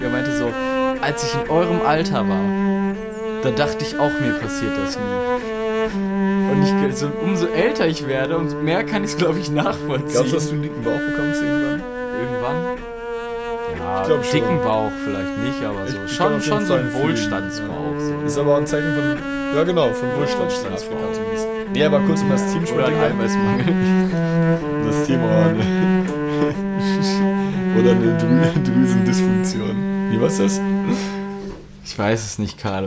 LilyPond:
\new Staff \with { instrumentName = "cello" } { \time 4/4 \tempo 4 = 61 d'8 c'8 ais8 a8 g4 a4 | d'8 cis'8 b8 a8 g4 a4 | d2. d'4 | b4 ais4 b4 cis'4 |
d'2 d4 d'8 cis'8 | b4 a4 g4 a8 g8 | fis8 e8 d8 e8 fis8 d8 g4 | fis8 e8 fis4 g2 | }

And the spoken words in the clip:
Er meinte so, als ich in eurem Alter war, da dachte ich auch, mir passiert das nie. Und ich, so, umso älter ich werde, umso mehr kann ich es, glaube ich, nachvollziehen. glaubst du, dass du einen dicken Bauch bekommst irgendwann? Irgendwann? Ja, Ich glaub schon. dicken Bauch vielleicht nicht, aber so ich schon, schon so ein Wohlstandsbauch. So, ne? Ist aber auch ein Zeichen von, ja genau, von Wohlstand in. Afrika zumindest. Nee, aber kurz um das oder ein Teamsportding. Eiweißmangel. Um das Thema oder eine, oder eine Drü Drüsendysfunktion. Wie was ist das? Ich weiß es nicht, Karl.